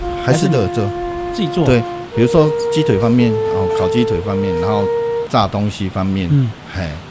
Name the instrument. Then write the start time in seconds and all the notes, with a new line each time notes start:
horn
0.00 F4
2.11 A#4
3.17 A4
4.22 A#4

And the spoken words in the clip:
还是的这。自己做。对，比如说鸡腿方面，然后烤鸡腿方面，然后炸东西方面，嗯，嘿，